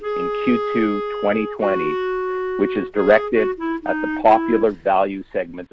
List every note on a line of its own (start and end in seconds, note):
0.00 1.58 G#4
1.58 2.89 F#4
2.94 3.32 G#4
3.32 3.54 F#4
3.57 3.78 E4
3.82 4.22 D#4
4.22 4.66 E4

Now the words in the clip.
in Q2 2020, which is directed at the popular value segment